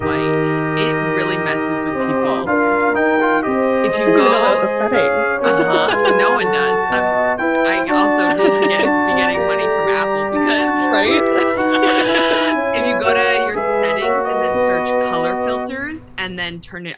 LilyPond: <<
  \new Staff \with { instrumentName = "trumpet" } { \time 4/4 \tempo 4 = 122 dis''1~ | dis''4 f''4 g''4 dis''4~ | dis''2 f''4 fis''4 | gis''4 a''2 g''4 |
a''4 ais''4 a''4 ais''4~ | ais''4 a''4. e''4 fis''8~ | fis''8 gis''2 fis''4 e''8~ | e''4 dis''2. | }
  \new Staff \with { instrumentName = "horn" } { \time 4/4 ais'1 | c''4 ais'2 c''4~ | c''2 cis''2 | b'4 a'4 dis''4 b'8. c''16 |
d''1~ | d''2 c''8 b'4.~ | b'4. cis''2 b'8~ | b'8 cis''8 b'2. | }
  \new Staff \with { instrumentName = "trombone" } { \time 4/4 g'1~ | g'4 f'4 dis'8 f'8 g'4 | gis'2. cis'8 dis'8 | f'4 fis'2 e'4 |
fis'4 g'4 fis'4 g'4~ | g'4. fis'4 g'4 fis'8~ | fis'8 e'2 fis'4 gis'8~ | gis'8 fis'2.~ fis'8 | }
  \new Staff \with { instrumentName = "tuba" } { \time 4/4 dis2. dis'4 | c'4 d'4 dis'4 c'4 | gis2 cis'4 ais4 | gis4 fis4 b4 e'4 |
d'4 g4 d'8 c'8 ais8 a8 | g4 d'4. e'4 dis'8~ | dis'8 e'8 dis'8 cis'8 b8 ais4 gis8~ | gis8 ais4 b2~ b8 | }
>>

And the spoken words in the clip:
white. It really messes with people. Oh, interesting. If you go, that was a setting. uh huh. No one does. I'm I also need to get be getting money from Apple because right. If you go to your settings and then search color filters and then turn it